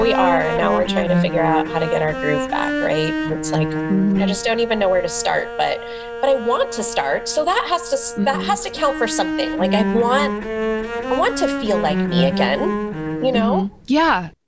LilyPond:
\new Staff \with { instrumentName = "cello" } { \time 4/4 \tempo 4 = 144 c'4 ais8 gis8 g8 f8 dis4 | ais4 c'4 d'4 dis'4 | dis2 ais2~ | ais1~ |
ais1~ | ais4 dis'2 g4 | gis4 a4 ais8 c'8 cis'4 | gis8 fis8 f8 g8 gis4 dis4 | }